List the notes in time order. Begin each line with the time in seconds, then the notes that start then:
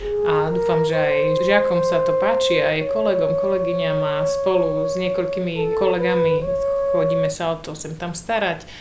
0.00 G#4
0.45 A#4
0.91 C5
2.77 C#5
5.54 A4
5.96 B4
6.41 C#5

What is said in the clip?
A dúfam, že aj žiakom sa to páči, aj kolegom, kolegyňam a spolu s niekoľkými kolegami chodíme sa o to sem tam starať,